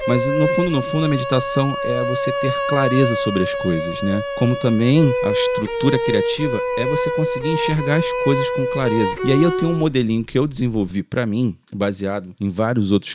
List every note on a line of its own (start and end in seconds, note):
0.00 0.69 C5
0.69 4.93 C#5
4.93 5.64 B4
5.66 6.37 A#4
6.38 7.40 B4
7.40 7.76 A#4
7.77 8.81 B4
8.81 9.17 A#4
9.18 9.88 F#4